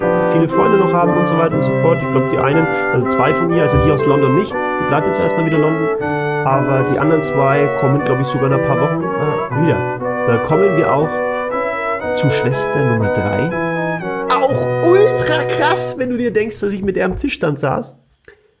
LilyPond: <<
  \new Staff \with { instrumentName = "trumpet" } { \time 4/4 \tempo 4 = 120 g'4 c''4 d''4 e''4~ | e''4 f''4 e''4 d''4 | c''4 d''4 e''2 | fis''4 b'4 e''2 |
d''8 cis''8 d''4 cis''4 b'4 | d''4 e''4 d''4 e''4 | fis''4 gis''4 fis''4 gis''4 | fis''8 e''8 dis''2. | }
  \new Staff \with { instrumentName = "horn" } { \time 4/4 d'4 g'4 a'8 b'8 c''4 | g'1~ | g'4 fis'4 b'4 a'4~ | a'4 gis'4 ais'8 b'8 cis''4 |
b'2 ais'4 fis'4 | b'4 cis''4 b'4. ais'8 | b'1 | ais'4 fis'2. | }
  \new Staff \with { instrumentName = "trombone" } { \time 4/4 b4 c'4 f4 g4 | c'4 d'4 c'4 b4 | c'4 d'2 cis'4 | d'4 e'8 fis'8 g'4 fis'4~ |
fis'4 g'8 e'8 cis'8 d'16 e'16 d'4 | fis'4 g'4 fis'4 e'4 | dis'4 e'4 dis'4 e'8 dis'8 | cis'4 b2. | }
  \new Staff \with { instrumentName = "tuba" } { \time 4/4 f4 e4 d4 c4 | c'4 b4 c'4 g4 | a4 b4 g4 a4 | d4 d'4 cis'8 b8 ais4 |
b4 e4 fis4 b,4 | b4 ais4 b4 cis'4 | b8 a8 gis8 a8 b4 e4 | fis4 b,2. | }
>>